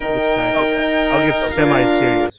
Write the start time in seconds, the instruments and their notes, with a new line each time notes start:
0.00 bassoon D#3, horn D#4, oboe A#4 G5
0.78 bassoon D#4
1.50 bassoon D4, horn F4, oboe F5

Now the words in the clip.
this time, Okay. I'll get Okay. semi-serious